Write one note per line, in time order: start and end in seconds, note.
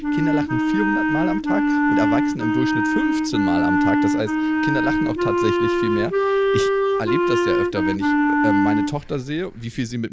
0.00 0.46 D4
0.46 1.40 D#4
1.43 2.37 D4
2.37 3.29 D#4
3.29 4.23 D4
4.23 5.15 D#4
5.15 6.09 F4
6.09 7.03 G4
7.04 7.71 F4
7.71 7.95 D#4
7.99 8.92 D4